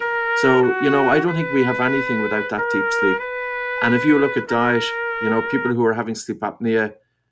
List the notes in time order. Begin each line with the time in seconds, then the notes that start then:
0.00 A#4
0.62 F#4
1.27 B4
2.57 A#4
3.19 B4
4.48 A#4